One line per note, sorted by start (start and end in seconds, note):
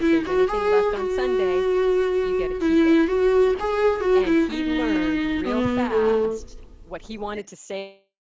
0.00 0.24 E4
0.26 0.48 F#4
0.48 0.95 G#4
0.96 2.60 F#4
2.60 3.07 E4
3.07 3.54 F#4
3.59 4.00 G#4
4.00 4.23 F#4
4.25 4.49 E4
4.51 5.44 D#4
5.44 5.90 B3
5.90 6.37 A3